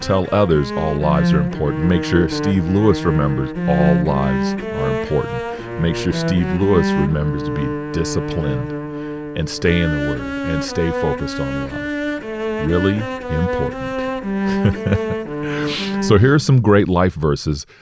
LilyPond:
\new Staff \with { instrumentName = "cello" } { \time 4/4 \tempo 4 = 118 c'8 ais8 gis4 f4 dis4~ | dis8 d8 dis2 f4 | g4 a4 ais4 ais,4 | e8 fis8 g4 d2~ |
d2. d'4 | cis'4 b4 cis'4 d'4 | a4 d'8 c'8 b4 c'4 | g4 a4 d4 g4 | }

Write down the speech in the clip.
tell others all lives are important. Make sure Steve Lewis remembers all lives are important. Make sure Steve Lewis remembers to be disciplined and stay in the Word and stay focused on love. Really important. So here are some great life verses